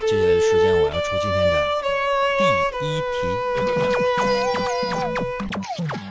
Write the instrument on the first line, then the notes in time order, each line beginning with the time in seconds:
violin
0.00 A4
0.92 D5
1.82 C#5
2.71 B4